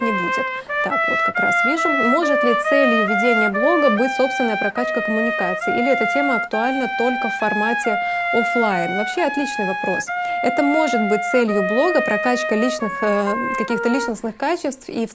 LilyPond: \new Staff \with { instrumentName = "trumpet" } { \time 4/4 \tempo 4 = 136 c''4. d''8 e''4 f''4 | e''4 d''4 dis''4 f''4 | d''4 g''4.~ g''16 dis''4~ dis''16~ | dis''8. f''2 g''4~ g''16~ |
g''8. gis''4 f''2 fis''16~ | fis''8. gis''2 f''4~ f''16~ | f''2 dis''2~ | dis''4 cis''4 c''4 ais'4 | }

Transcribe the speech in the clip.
не будет. Так, вот как раз вижу. Может ли целью ведения блога быть собственная прокачка коммуникации? Коммуникации, или эта тема актуальна только в формате офлайн? Вообще отличный вопрос. Это может быть целью блога прокачка личных, э, каких-то личностных качеств и в